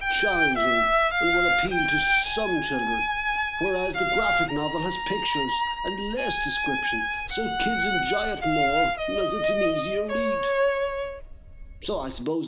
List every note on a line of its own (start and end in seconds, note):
0.00 0.55 G5
0.55 1.11 E5
1.11 1.67 F5
1.70 2.25 G5
2.25 3.93 G#5
3.93 4.48 F5
4.48 6.16 A#5
6.16 7.28 G#5
7.30 8.41 F#5
8.41 8.97 F5
8.97 10.08 D#5
10.08 11.20 C#5